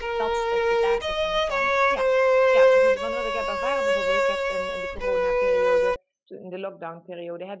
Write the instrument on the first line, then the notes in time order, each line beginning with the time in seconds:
violin
0.00 A#4
1.01 D#5
1.49 C#5
1.96 C5
2.96 C#5
5.00 B4